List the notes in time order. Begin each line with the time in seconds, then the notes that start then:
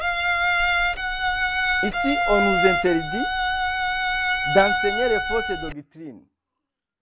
0.00 F5
0.96 F#5
1.93 F5
2.84 F#5